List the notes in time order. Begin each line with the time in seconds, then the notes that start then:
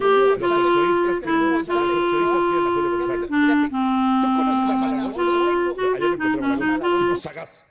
0.00 G4
0.40 F4
1.23 E4
1.67 F4
3.28 D4
3.70 C4
5.15 F4
5.75 F#4
5.97 F4
6.16 D#4
6.38 C#4
6.57 D#4
6.80 F4